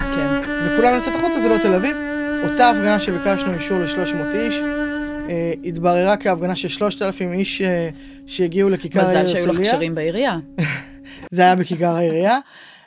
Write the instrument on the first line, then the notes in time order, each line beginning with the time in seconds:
cello
0.00 C#4
0.45 D4
0.91 E4
1.74 D4
3.09 C#4
3.53 D4
5.27 C#4